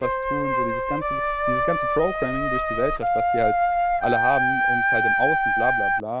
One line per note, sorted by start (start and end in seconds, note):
0.00 1.00 C5
1.00 1.98 D5
1.98 2.98 D#5
3.00 4.00 F5
4.00 6.00 G5